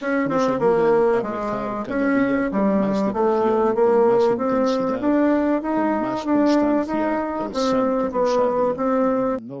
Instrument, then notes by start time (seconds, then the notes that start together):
bassoon
0.01 C#4
0.29 C4
0.59 A#3
1.22 G#3
1.88 C#4
2.51 G3
3.13 A3
3.74 A#3
4.37 C4
5.00 D4
5.62 D#4
6.24 D4
6.86 D#4
7.53 C4
8.11 B3
8.76 C4